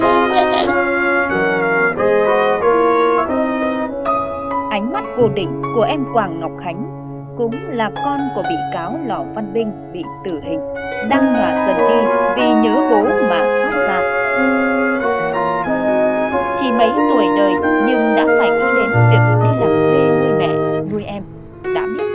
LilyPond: <<
  \new Staff \with { instrumentName = "trumpet" } { \time 4/4 \tempo 4 = 92 dis''4 f''4 fis''8 f''8 dis''4 | cis''4 dis''4 f''2~ | f''1~ | f''1~ |
f''8 fis''8 gis''2 ais''4 | gis''4 f''2 fis''8 ais''8 | gis''2 ais''4 g''4 | f''4.~ f''16 dis''2~ dis''16 | }
  \new Staff \with { instrumentName = "horn" } { \time 4/4 gis'8 fis'8 f'4 ais'4 c''4 | ais'4 gis'2.~ | gis'1~ | gis'1~ |
gis'2 cis''4 dis''8 cis''8 | c''4 cis''2. | dis''4 cis''8 b'8 ais'2~ | ais'4. gis'8 g'2 | }
  \new Staff \with { instrumentName = "trombone" } { \time 4/4 f'8 dis'8 cis'2 gis'8 fis'8 | f'4 dis'4 cis'2~ | cis'1~ | cis'1~ |
cis'4 dis'4. f'8 fis'4 | gis'2. fis'8 f'8 | dis'4 f'2~ f'8 dis'8~ | dis'8 c'8 d'4 ais2 | }
  \new Staff \with { instrumentName = "tuba" } { \time 4/4 c'4 cis'4 fis4 gis4 | ais4 c'4 cis'2 | cis1~ | cis1 |
cis'4 c'4 ais4 dis'4 | gis4 cis'4 c'4 ais4 | c'4 cis'4 d'4 dis'4 | ais4 ais,4 dis2 | }
>>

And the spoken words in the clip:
với mẹ. Ánh mắt vô định của em Quảng Ngọc Khánh cũng là con của bị cáo Lò Văn Binh bị tử hình, đang nhòa dần đi vì nhớ bố mà xót xa. Chỉ mấy tuổi đời nhưng đã phải nghĩ đến việc đi làm thuê nuôi mẹ, nuôi em, đã biết